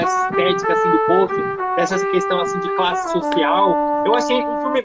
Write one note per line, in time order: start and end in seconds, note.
0.02 0.32 F#4
0.32 0.63 G4
0.63 1.26 A4
1.29 1.58 G4
1.58 1.90 F#4
1.92 2.88 G4
2.90 3.05 F#4
3.05 3.20 E4
3.20 4.80 D4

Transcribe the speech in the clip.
essa estética assim, do poço, dessa questão assim, de classe social, eu achei um filme